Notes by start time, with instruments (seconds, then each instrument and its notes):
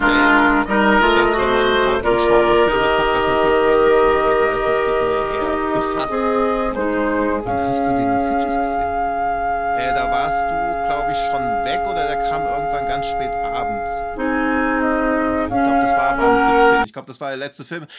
0.00 bassoon G#3, clarinet D4, oboe F4, flute A#4
0.64 bassoon G3, clarinet D#4, oboe A#4, flute D#5
1.01 bassoon A3, clarinet F4
1.32 clarinet F#4, oboe C5
2.02 bassoon A#3, clarinet F4, oboe A#4, flute D5
2.67 bassoon D#3, clarinet G4, flute D#5
5.40 bassoon D#4
6.07 bassoon C4, oboe G#4, clarinet G#4
6.74 bassoon G#3, clarinet D#4, flute C5
7.40 clarinet C#4, bassoon C#4, flute F5
8.77 bassoon C#3
14.15 bassoon C4, clarinet D#4, flute G#5
14.80 flute D#5
15.49 bassoon C#4, clarinet C#4, flute F5
16.18 bassoon A#3, oboe A#4, flute F#5